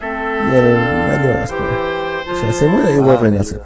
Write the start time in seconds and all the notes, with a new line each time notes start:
0.00 A3 C4 A4 E5
0.73 D3 F5
1.47 E3 G4 C5 G5
2.25 F3 F4 A5
2.63 E4